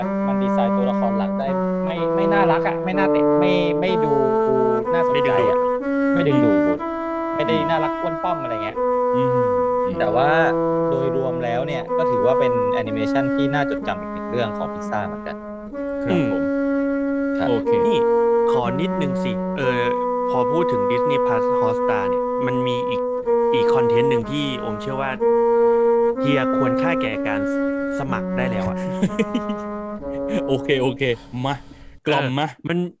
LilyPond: \new Staff \with { instrumentName = "bassoon" } { \time 4/4 \tempo 4 = 62 g4. fis8 e4 d4 | a4 b4 cis'8 d'8 e'4~ | e'4 b4~ b16 e4.~ e16~ | e16 b4 cis'4 gis4.~ gis16~ |
gis16 cis'2 ais4 fis8.~ | fis16 b2.~ b8. | ais4 gis4 ais4 c'4 | cis'4 fis4 gis4 cis4 | }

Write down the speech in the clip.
มันดีไซน์ตัวละครหลักได้ไม่ไม่น่ารักอะไม่น่าเตะไม่ไม่ดูน่าสนไม่ดึใจงดูดอะเหรอไม่ดึงดูดไม่ได้อืมน่ารักอ้วนป้อมอะไรเงี้ยอืมอืมแต่ว่าโดยรวมแล้วเนี่ยก็ถือว่าเป็นแอนิเมชันที่น่าจดจำอีกหนึ่งเรื่องของพิซซ่าเหมือนกันครับผมครับโอเคนี่ขอนิดนึงสิ เออ พอพูดถึง Disney Plus Hotstar เนี่ย มันมีอีก อีกคอนเทนต์หนึ่งที่โอมเชื่อว่าเฮียควรค่าแก่การสมัครได้แล้วอะโอเค โอเคมากล่อมมามัน